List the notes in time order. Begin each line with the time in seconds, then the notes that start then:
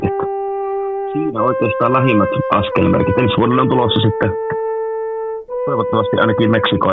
0.00 G4
1.36 C5
2.71 B4
3.41 A4
5.48 B4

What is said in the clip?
Että siinä oikeastaan lähimmät askelmerkit. Ensi vuodelle on tulossa sitten toivottavasti ainakin Meksiko